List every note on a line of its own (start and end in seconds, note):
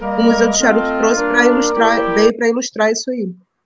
0.00 0.58 G3
0.00 0.58 A#3
0.00 0.58 A#4
0.00 1.17 D#5
0.58 1.14 A3
0.58 1.15 C4
0.58 1.74 F4
1.14 2.30 A#3
1.14 1.73 D4
1.14 2.30 D5
1.74 2.30 E4
1.74 2.30 G4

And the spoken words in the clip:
o Museu do Charuto trouxe para ilustrar, veio para ilustrar isso aí.